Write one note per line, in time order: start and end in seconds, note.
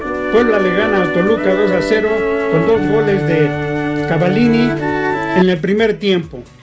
0.00 1.40 B3
0.00 2.06 D4
0.00 1.33 F#4
0.00 1.36 D5
1.33 2.02 B4
1.33 2.73 E5
1.42 2.04 G3
2.04 2.72 A3
2.04 2.72 C#4
2.04 5.42 A4
2.72 4.78 D3
2.72 4.42 D4
2.72 4.78 F#5
4.44 4.78 E4
4.78 5.12 D4
4.78 5.13 F#4
4.78 5.42 A5
5.12 5.42 C#4
5.12 5.42 E4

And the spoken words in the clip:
Puebla le gana a Toluca 2 a 0 con dos goles de Cavallini en el primer tiempo.